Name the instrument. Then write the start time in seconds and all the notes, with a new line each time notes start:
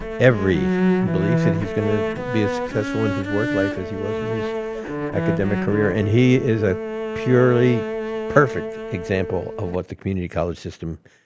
cello
0.00 A3
0.27 G#3
0.53 F#3
1.06 E3
1.63 A3
2.16 B3
2.71 C#4
3.24 D4
3.75 A3
4.88 D3
5.13 E3
5.43 F#3
5.69 D3
5.95 A3